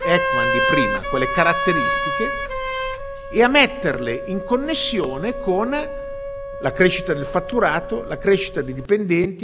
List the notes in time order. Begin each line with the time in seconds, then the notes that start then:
0.00 C5
1.02 C#5
2.49 C5
2.97 C#5